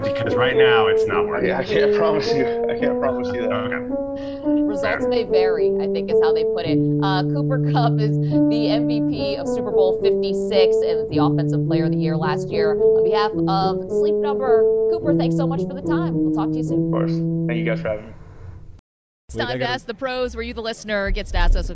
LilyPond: \new Staff \with { instrumentName = "tuba" } { \time 4/4 \tempo 4 = 108 cis'8 b8 a4 gis8 fis8 gis4 | ais4 b2 cis'4 | d'8 cis'8 b8 a8 g4 a4 | d2. d'4~ |
d'8 cis'8 b8 a8 g4 a4 | d4 e4 fis8 gis8 a4 | e8 fis8 gis4 a4 e4 | fis8 e8 dis4 e2 | }